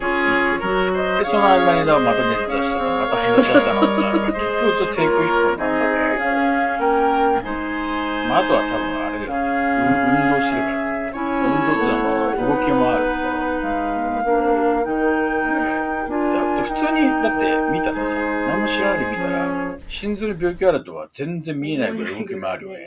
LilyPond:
<<
  \new Staff \with { instrumentName = "flute" } { \time 4/4 \tempo 4 = 97 cis''4. dis''8 f''4 dis''4 | f''2 dis''2 | cis''4 dis''4 f''4 g''4 | gis''2. f''4~ |
f''4 e''4 gis''4 fis''4~ | fis''2 f''2 | g''2 gis''4 g''4~ | g''4 c''2 cis''4 | }
  \new Staff \with { instrumentName = "oboe" } { \time 4/4 gis'4 ais'8 c''8 cis''4 c''4 | cis''2. c''4 | ais'4 gis'2 ais'4 | c''2. gis'4~ |
gis'2 cis''2 | b'2. ais'4~ | ais'1~ | ais'4 gis'2. | }
  \new Staff \with { instrumentName = "clarinet" } { \time 4/4 f'4 fis'4 gis'2~ | gis'4 ais'2 gis'4 | f'4 dis'4 cis'2 | dis'2. cis'4~ |
cis'2 e'2 | dis'2. d'4 | dis'2 f'4 dis'4~ | dis'2. cis'4 | }
  \new Staff \with { instrumentName = "bassoon" } { \time 4/4 cis'4 fis4 cis'4 gis4 | cis'8 c'8 ais8 gis8 g4 gis4 | ais4 c'4 cis'4 ais4 | gis2. cis4~ |
cis2 cis'4 a4 | b2 gis4 ais4 | dis4 dis'4 d'4 dis'4 | dis4 gis2 f4 | }
>>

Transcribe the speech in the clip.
うん本当に。で、その合間にだまた熱出したの、また鼻出したのってなるから、結局ずっと低空飛行のまうんん。まで、まあ、あとは多分あれだよね。う運動してるからだよね。運動っていうのはまあ運動きもあるがちょっと普通の子よりは多いのかな、ダウンのね。だだ普通に、だって見たらさ、何も知らないで見たら、心臓に病気あるとは全然見えないぐらい動き回るよね。